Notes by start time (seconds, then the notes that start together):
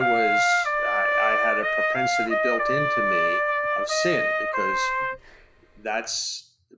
0.00 F5
0.65 D5
1.62 D#5
1.94 F5
2.29 D#5
2.58 D5
3.88 D#5
4.52 C5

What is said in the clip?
was, I, I had a propensity built into me of sin because that's